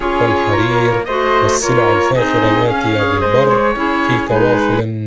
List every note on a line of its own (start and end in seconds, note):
0.00 0.52 C#4
0.00 1.04 F4
0.00 0.51 G#4
0.00 1.04 C#5
0.51 1.07 A#3
0.51 1.05 A#4
1.04 1.60 A3
1.04 1.61 F#4
1.04 1.60 C5
1.04 1.57 D#5
1.60 2.14 A#3
1.60 2.15 F4
1.60 2.14 A#4
1.60 2.15 C#5
2.15 2.65 C4
2.15 2.67 D#4
2.15 2.95 G#4
2.15 2.69 D#5
2.65 3.19 C#4
2.65 2.93 C#4
2.65 3.20 F5
2.96 3.75 G#4
2.96 3.20 C#5
3.20 3.75 G#3
3.20 3.74 C5
3.20 3.47 D#5
3.49 4.29 C#5
3.75 4.29 C#4
3.75 4.28 E4
3.75 4.81 G#4
4.29 4.81 G#3
4.29 4.81 D#4
4.29 4.81 B4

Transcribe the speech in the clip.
والحرير والسلع الفاخرة الآتية بالبر في قوافل